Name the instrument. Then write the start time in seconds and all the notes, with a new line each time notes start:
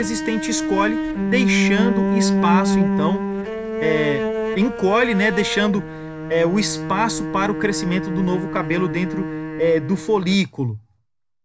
cello
0.00 D#4
1.14 G3
3.44 A3
4.57 A#3
5.74 D#3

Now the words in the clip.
existente escolhe, deixando espaço, então, é, encolhe, né, deixando é, o espaço para o crescimento do novo cabelo dentro é, do folículo.